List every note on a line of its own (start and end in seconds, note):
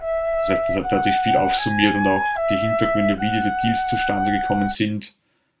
0.00 0.79 E5
0.81 1.57 F#5
1.57 2.36 G#5
2.36 3.15 E5
3.17 4.74 F#5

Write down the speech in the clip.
Das heißt, das hat, da hat sich viel aufsummiert und auch die Hintergründe, wie diese Deals zustande gekommen sind,